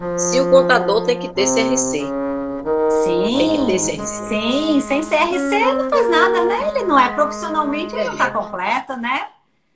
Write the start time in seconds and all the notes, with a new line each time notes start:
0.00 F3
1.35 C3
1.97 C#3
2.64 D#3
3.31 G#2
3.97 G#3
5.29 C#4
5.60 C4
5.91 A#3
6.59 G#3